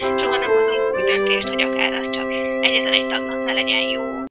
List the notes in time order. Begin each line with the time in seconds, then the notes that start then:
0.00 C4 E4 G4 C5
0.22 B3
0.46 A3 A4
0.71 C5
0.93 G3 G4 D5
1.20 B4
1.42 C4 C5 E5